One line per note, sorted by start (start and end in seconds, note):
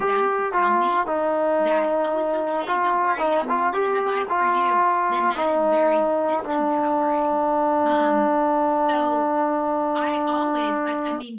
0.00 0.53 G4
0.53 1.06 F4
1.06 2.66 D#4
2.66 3.18 F4
3.18 3.45 D#4
3.48 3.73 F4
3.73 4.26 G4
4.29 5.36 F4
5.36 6.43 D#4
6.44 11.23 D4